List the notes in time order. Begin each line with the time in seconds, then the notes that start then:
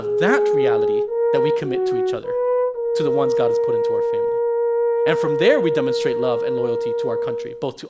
0.00 G#4
1.08 A#4
1.62 F#4
2.22 B4
2.74 A#4